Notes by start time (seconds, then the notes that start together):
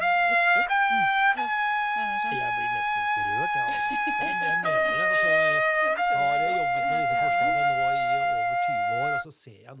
0.00 F5
0.68 G5
1.36 G#5
4.64 D#5
5.97 F5